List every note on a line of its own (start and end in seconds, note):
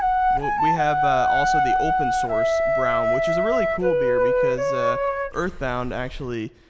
0.00 0.38 F#5
0.41 0.58 G#5
0.58 0.76 A5
0.76 2.28 F#5
2.28 3.80 E5
3.81 4.56 B4
4.56 5.32 C#5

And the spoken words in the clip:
Well, we have uh, also the open source brown, which is a really cool beer because uh, Earthbound actually.